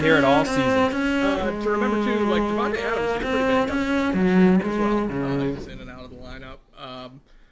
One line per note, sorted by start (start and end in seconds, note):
0.00 0.46 C#4
0.46 0.91 C4
0.91 1.38 C#4
1.41 2.74 G#3
2.74 3.21 A#3
3.22 3.68 C4
3.68 4.13 C#4
4.13 4.59 F#3
4.62 5.09 G#3
5.09 5.55 C#3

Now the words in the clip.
hear it all season. Uh, to remember too, like Davante Adams was pretty banged up for them last year as well. Uh, he was in and out of the lineup, um,